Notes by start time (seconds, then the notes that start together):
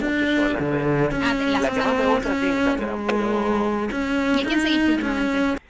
0.00 D4
0.59 D3
1.11 C#4
1.67 C4
2.23 C#4
2.78 G#3
3.91 C#4
4.43 D#4
5.01 C#4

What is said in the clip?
mucho yo, las redes. Ah, las la que más me gusta es Instagram, pero ¿Y a quién seguiste últimamente?